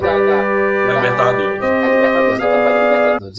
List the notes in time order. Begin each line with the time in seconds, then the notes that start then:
0.00 G3 G4 B4 D5
1.59 C4 C5 D#5
2.38 B3 G#4 D5 F5